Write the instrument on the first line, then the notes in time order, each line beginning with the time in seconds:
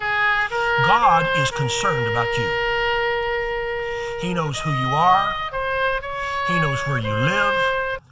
oboe
0.00 G#4
0.50 A#4
1.01 C5
1.51 A#4
4.53 D#5
5.52 C5
6.01 C#5
7.03 C5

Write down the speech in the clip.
God is concerned about you. He knows who you are, He knows where you live,